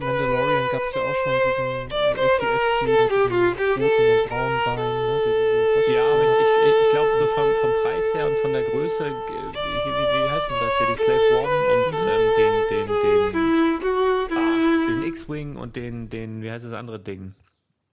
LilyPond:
\new Staff \with { instrumentName = "violin" } { \time 4/4 \tempo 4 = 126 b'2 c''2 | d''8 c''8 ais'4 a'8 g'8 f'8 g'8 | a'4 ais'4 a'2~ | a'1~ |
a'1 | d''2 cis''4 a'4 | b'4 a'2 gis'4 | e'4 fis'4 e'2 | }